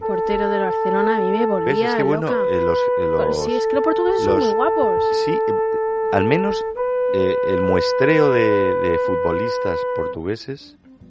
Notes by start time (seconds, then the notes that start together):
0.01 A4
2.26 B4
3.39 A4
6.76 B4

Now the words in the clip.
portero del Barcelona, a mí me ¿Ves? volvía Es que bueno, eh, los, eh, los- sí, es que los portugueses son muy guapos. Sí, eh, al menos eh, el muestreo de, de futbolistas portugueses,